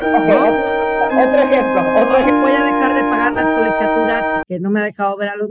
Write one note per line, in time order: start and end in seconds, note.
0.00 2.20 D#4
0.00 0.54 D#4
0.00 1.10 A#4
0.00 1.09 G5
0.54 1.09 C#4
1.09 2.21 C4
1.09 2.21 C5
1.09 3.31 G#5
2.20 3.33 D4
2.20 3.31 F4
2.20 4.43 A#4
3.34 4.43 D#4
3.34 4.43 G5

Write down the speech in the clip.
Otro ejemplo, otro ejemplo, otro No, ejemplo. voy a dejar de pagar las colegiaturas porque no me ha dejado ver a los